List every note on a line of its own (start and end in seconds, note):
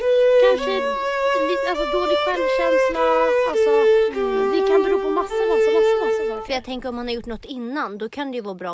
0.00 0.58 B4
0.58 1.74 C#5
1.74 2.33 D5
2.35 2.94 C5
2.95 3.52 B4
3.52 4.11 A4
4.14 5.29 G4
5.29 6.47 A4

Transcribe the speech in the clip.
Kanske Mm. lite, alltså, dålig självkänsla. Alltså, Mm. Det kan bero på massa, massa, massa, massa saker. För jag tänker om han har gjort något innan då kan det ju vara bra